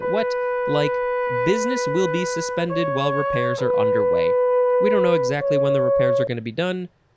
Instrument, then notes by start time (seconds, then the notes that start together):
horn
0.00 B4
2.69 C#5
3.59 B4
5.38 C#5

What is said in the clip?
What? Like, business will be suspended while repairs are underway. We don't know exactly when the repairs are going to be done,